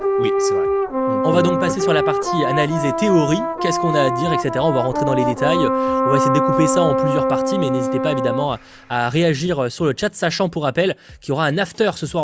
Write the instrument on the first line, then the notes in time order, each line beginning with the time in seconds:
trombone
0.00 G4
0.89 C4
1.77 G4
2.24 F4
2.67 E4
3.57 F4
4.45 E4
4.93 D4
5.36 C4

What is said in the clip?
Oui, c'est vrai. On peut- va donc passer sur la partie analyse et théorie. Qu'est-ce qu'on a à dire, etc. On va rentrer dans les détails. On va essayer de découper ça en plusieurs parties, mais n'hésitez pas évidemment à, à réagir sur le chat, sachant pour rappel qu'il y aura un after ce soir.